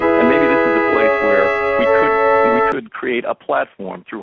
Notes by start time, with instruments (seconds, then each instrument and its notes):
0.00 tuba E4, trombone G#4, horn B4, trumpet E5
0.91 tuba C#4, horn C#5
1.84 trombone A4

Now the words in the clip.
and maybe this is a place where we could we could create a platform through